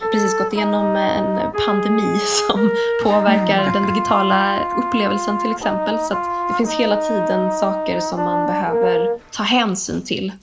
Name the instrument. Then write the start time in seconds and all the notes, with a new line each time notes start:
trombone
0.00 A4
0.54 D#4
1.53 G#4
2.55 A#4
3.07 D#4
3.57 F4
5.62 D#4
6.12 F4
6.63 D#4
8.15 D4
8.67 A#3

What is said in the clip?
Precis gått igenom en pandemi som påverkar den digitala upplevelsen till exempel så att det finns hela tiden saker som man behöver ta hänsyn till.